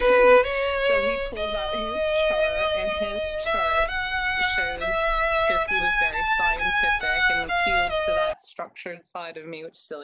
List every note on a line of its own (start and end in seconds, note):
0.00 0.43 B4
0.43 1.32 C#5
1.36 3.45 D#5
3.45 3.88 E5
3.88 4.77 F#5
4.80 5.67 E5
5.67 6.12 G#5
6.13 6.57 A5
6.58 7.00 G#5
7.00 7.44 F#5
7.48 7.89 F5
7.89 8.33 D#5